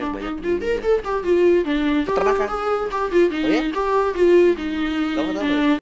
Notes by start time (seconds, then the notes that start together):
0.00 D4
0.21 D#4
0.43 F4
0.61 A#4
0.82 A4
1.04 G4
1.23 F4
1.65 D4
2.06 G4
2.48 G#4
2.91 G4
3.11 F4
3.30 D#4
3.74 G4
4.14 F4
4.56 D#4
5.40 D4